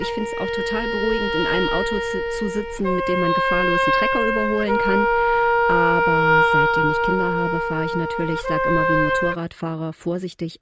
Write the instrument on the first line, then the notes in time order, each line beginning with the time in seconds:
oboe
0.00 A#4
2.84 C5
4.67 A#4
8.43 C5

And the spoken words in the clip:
Ich finde es auch total beruhigend, in einem Auto zu, zu sitzen, mit dem man gefahrlos einen Trecker überholen kann. Aber seitdem ich Kinder habe, fahre ich natürlich, sag immer wie ein Motorradfahrer, vorsichtig.